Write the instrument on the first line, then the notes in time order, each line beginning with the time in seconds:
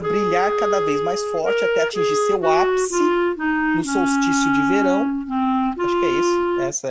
clarinet
0.01 G#4
1.43 A#4
1.93 G#4
2.39 F#4
2.89 F4
3.36 D#4
3.83 C#4
5.26 C4
5.76 F4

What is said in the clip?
a brilhar cada vez mais forte até atingir seu ápice no solstício de verão. Acho que é esse, essa